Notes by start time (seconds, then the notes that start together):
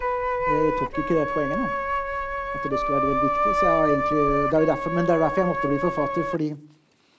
0.00 B4
0.93 C#5
2.70 D5
4.57 C#5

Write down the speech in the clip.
Jeg tok ikke det poenget. da. At det skulle være veldig viktig. Egentlig, det er derfor, men det er derfor jeg måtte bli forfatter. fordi